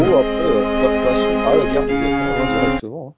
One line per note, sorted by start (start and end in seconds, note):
0.00 1.88 G#3
0.00 1.88 C4
0.00 2.80 G#4
0.00 1.85 D#5
1.88 2.80 C#3
1.88 2.34 C#4
1.88 2.80 F5
2.36 2.80 C4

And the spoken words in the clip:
en gros, après, euh, passons à la guerre du Vietnam hein, directement.